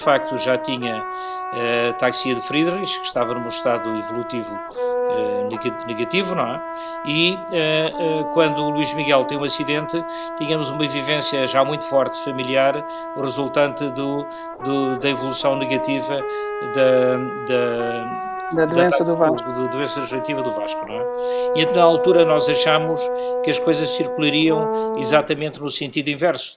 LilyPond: \new Staff \with { instrumentName = "trombone" } { \time 4/4 \tempo 4 = 76 dis'4 fis'2. | e'2 b4 e'4~ | e'2 d'2 | e'1~ |
e'2~ e'8 fis'8 e'8 dis'8~ | dis'8 gis'2 fis'4 e'8 | dis'8 e'4 dis'4 b4.~ | b2. a4 | }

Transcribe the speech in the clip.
facto já tinha uh, taxia de Friedrich, que estava num estado evolutivo uh, negativo, não é? E quando o Luís Miguel tem um acidente, tínhamos uma vivência já muito forte familiar, resultante do, do da evolução negativa da, da da doença do Vasco. Da doença degenerativa do Vasco, não é? E então, na altura nós achamos que as coisas circulariam exatamente no sentido inverso.